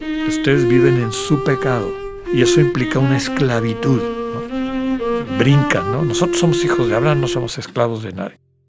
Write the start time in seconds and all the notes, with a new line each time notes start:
0.01 D#4
0.52 F4
1.00 G4
2.25 F4
2.76 D#4
2.97 C#4
3.23 C4
3.52 A#3
4.49 C4
4.99 A#3
5.27 C4
5.48 D4
5.75 G4
5.98 F4